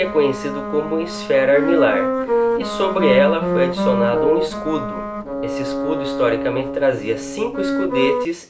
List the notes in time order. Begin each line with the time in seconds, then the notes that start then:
0.02 G#3
1.51 C#4
1.88 C4
2.27 A#3
2.59 G#3
2.96 G3
3.39 F3
3.75 G3
4.10 D#3
4.50 G#3
5.24 C#3
7.51 C#4
7.88 B3